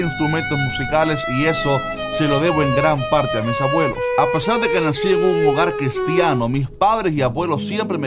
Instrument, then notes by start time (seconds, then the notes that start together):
violin
0.00 F#5
1.00 E5
1.96 D#5
2.45 C#5
2.97 D#5
3.44 C#5
3.95 B4
4.42 A#4
4.95 G#4
5.93 F#4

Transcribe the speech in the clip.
instrumentos musicales y eso se lo debo en gran parte a mis abuelos. A pesar de que nací en un hogar cristiano, mis padres y abuelos siempre me